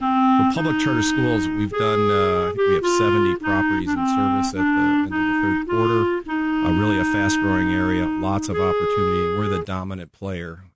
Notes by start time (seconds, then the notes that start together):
0.01 C4
0.55 D#4
1.70 G#4
2.55 G4
2.81 F4
3.40 D#4
3.83 D4
3.95 C4
4.54 D4
5.08 D#4
5.65 F4
6.25 D#4
8.51 G#4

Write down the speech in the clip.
so public charter schools, we've done. Uh, I think we have seventy properties in service at the end of the third quarter. Uh, really a fast growing area, lots of opportunity, and we're the dominant player.